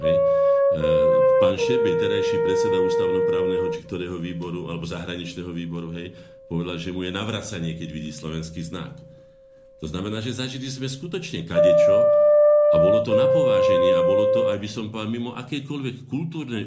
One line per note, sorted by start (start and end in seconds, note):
0.00 0.77 C#5
0.78 1.55 C5
1.58 3.83 A#4
3.83 11.52 C5
11.54 13.08 D5
13.08 14.62 C5